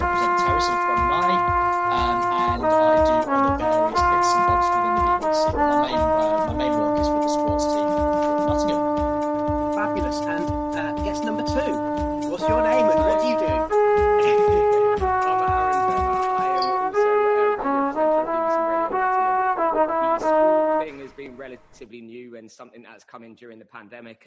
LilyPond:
\new Staff \with { instrumentName = "trombone" } { \time 4/4 \tempo 4 = 92 f'1 | dis'4 cis'8 dis'8 f'2 | dis'8 d'8 dis'4 d'2~ | d'1~ |
d'2. dis'4~ | dis'4 gis'2 fis'4~ | fis'2 gis'4 cis'8 dis'8 | e'4 fis'4 e'16 dis'16 e'8 dis'4 | }